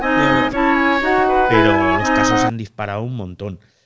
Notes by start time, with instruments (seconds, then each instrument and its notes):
0.00 bassoon C4, clarinet D#4, oboe D#5, flute G#5
0.50 bassoon C#4, clarinet E4, oboe C#5, flute A5
0.74 flute G#5
1.00 bassoon D#4, clarinet F#4, flute F#5
1.28 oboe B4
1.48 clarinet E4, bassoon E4, flute G#5
1.79 oboe C#5
1.99 bassoon C4, clarinet D#4, oboe D#5
2.28 flute F#5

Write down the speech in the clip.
Ni hablar. Pero los casos se han disparado un montón.